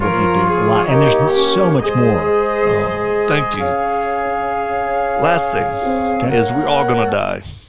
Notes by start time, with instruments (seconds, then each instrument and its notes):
0.00 tuba F3, trombone F4, violin A#4, flute C#5
0.47 violin G#4
0.87 tuba A#3, trombone D#4, violin G4
1.32 trombone C#4
1.77 tuba G#3, trombone G#4, flute D#5
1.83 violin C5
3.57 tuba C#4, violin C#5, flute F5
5.84 tuba C4
6.27 tuba A#3, trombone A#4, flute F#5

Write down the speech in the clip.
what you do a lot. And there's so much more. Oh, thank you. Last thing okay. is we're all going to die.